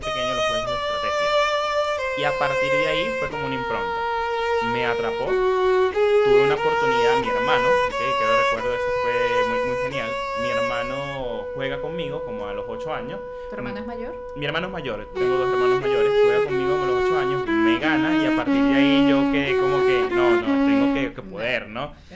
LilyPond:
\new Staff \with { instrumentName = "violin" } { \time 4/4 \tempo 4 = 91 dis''4 d''2 c''4~ | c''4 ais'2. | fis'4 gis'4 ais'4 b'4 | cis''4 b'2 cis''4~ |
cis''4 b'2.~ | b'2. fis'4 | gis'4 fis'4. e'8 dis'4 | cis'4. fis'4 f'8 cis'4 | }